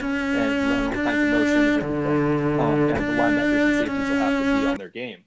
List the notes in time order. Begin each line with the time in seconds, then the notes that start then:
0.00 C#4
0.95 D4
1.81 D3
2.98 D4
3.86 C#4